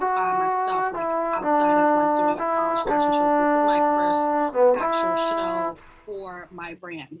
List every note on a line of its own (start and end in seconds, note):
0.00 0.94 F#4
0.94 1.41 E4
1.42 2.37 D4
2.38 2.85 E4
2.88 4.52 D4
4.52 4.76 B3
4.79 5.74 E4